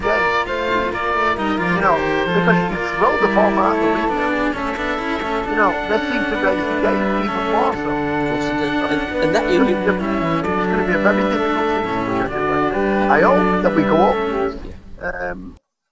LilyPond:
<<
  \new Staff \with { instrumentName = "oboe" } { \time 4/4 \tempo 4 = 132 d''4 f''4 d''4 dis''8 d''8 | c''2 d''2 | cis''4 d''4 e''2 | fis''2. e''4~ |
e''4 fis''2.~ | fis''2 e''4 d''8 e''8~ | e''2. d''4 | b'4 d''4 e''2 | }
  \new Staff \with { instrumentName = "flute" } { \time 4/4 ais'4 c''4 ais'2~ | ais'4 a'4 ais'2 | a'4. gis'8 a'2~ | a'2 b'2 |
a'1 | b'2 e'4 a'4 | b'4 a'4. g'8 fis'4 | g'4 a'4 b'4 a'8 g'8 | }
  \new Staff \with { instrumentName = "cello" } { \time 4/4 f'2. dis'8 f'8 | g'4 f'2 e'4~ | e'4 d'4 cis'8 d'8 e'8 cis'8 | d'1 |
cis'4 d'2.~ | d'2 cis'4 d'4~ | d'2 cis'4 d'4~ | d'2. cis'4 | }
  \new Staff \with { instrumentName = "cello" } { \time 4/4 ais4 a4 ais8 a8 g8 f8 | dis4 f4 ais4 g4 | a4 b4 a8 b8 cis'8 a8 | d'4 cis'4 b8 a8 g4 |
a4 d2 d'8 cis'8 | b8 a8 g8 fis8 g8 e8 fis4 | g4 a4 a,4 d4 | g4 fis4 g4 a4 | }
>>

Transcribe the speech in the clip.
games, Mm. you know, because you can throw the form out the window. You know, they seem to raise the game even more so. Of course, they do. And and that you, It's going to be a very difficult season for Sheffield Wednesday. Ab- I hope that we go up. Yeah. Um,